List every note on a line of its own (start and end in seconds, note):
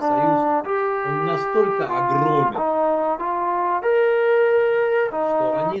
0.00 0.64 D4
0.64 1.89 G4
1.89 2.52 F4
2.57 3.19 D#4
3.19 3.82 F4
3.82 5.10 A#4
5.11 5.75 D#4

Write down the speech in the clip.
Союз, он настолько огромен, что они